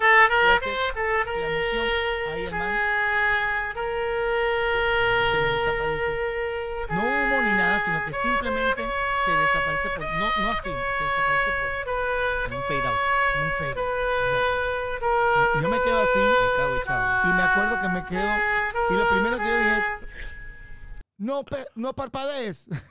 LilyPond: \new Staff \with { instrumentName = "oboe" } { \time 4/4 \tempo 4 = 96 a'8 ais'8 c''8 a'8 ais'2 | gis'2 ais'2~ | ais'2. gis'4~ | gis'4 cis''8 c''8 cis''2 |
dis''4 cis''2 b'4 | cis''2 b'2 | ais'4 b'2 fis'4~ | fis'4 gis'4 ais'4 gis'4 | }